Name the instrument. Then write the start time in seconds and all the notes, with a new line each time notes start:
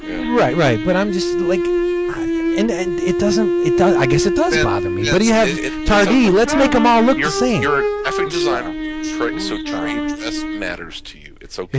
viola
0.00 D#4
1.07 F4
2.15 E4
2.68 F4
5.33 D#4
6.45 D4
6.93 D#4
7.23 G4
7.52 G#4
8.04 G4
8.31 F4
8.59 D#4
9.64 D4
10.17 D#4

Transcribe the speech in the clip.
Yeah. right, right. But I'm just like. I, and and it doesn't it does I guess it does Man, body me. yes, But you have it- it- Tardi. it's Let's make them all look You're, the same. you're a graphic designer, tra- so Woosah. trade dress matters to you. It's okay.